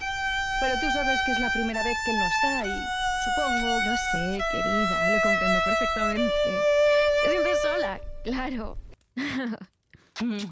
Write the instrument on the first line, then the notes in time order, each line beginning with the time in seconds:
violin
0.00 G5
1.73 A5
2.64 F#5
4.38 E5
6.16 D5